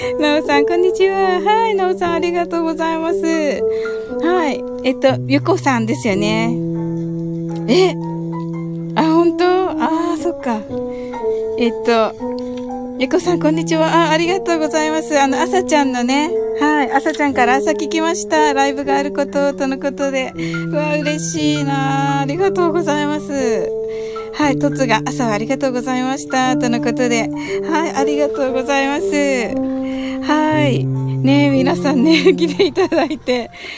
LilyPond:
\new Staff \with { instrumentName = "tuba" } { \time 4/4 \tempo 4 = 59 b8 a8 g4 fis4 g8 a8 | b4 b,4 e2~ | e4 e'8 dis'8 cis'8 b8 a4 | b4 e4 ais4 b4 |
a4 gis4 a8 g8 fis4 | e4 d4 g4 a4 | d2 d'4 g8 a8 | ais8 g8 c'4 c4 f4 | }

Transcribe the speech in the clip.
なおさん、こんにちは。はい、なおさん、ありがとうございます。はい。えっと、ゆこさんですよね。え？あ、本当？ああ、そっか。えっと、ゆこさん、こんにちは。あ、ありがとうございます。あの、あさちゃんのね、はい。朝ちゃんから朝聞きました。ライブがあること、とのことで。うわ、嬉しいなありがとうございます。はい。とつが朝はありがとうございました。とのことで。はい。ありがとうございます。はい。ねえ、皆さんね、 来ていただいて。